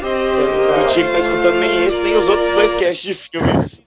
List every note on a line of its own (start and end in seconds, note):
0.00 0.49 C4
0.00 0.94 G4
0.00 1.90 C5
0.00 0.96 D#5
0.49 0.95 A#3
0.95 1.89 A3
0.95 2.81 F4
0.95 1.89 F5
1.89 2.81 A#3
1.89 2.81 A#4
1.89 2.81 D5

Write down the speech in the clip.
você não, Não. tinha que estar escutando nem esse, nem os outros dois casts de filmes.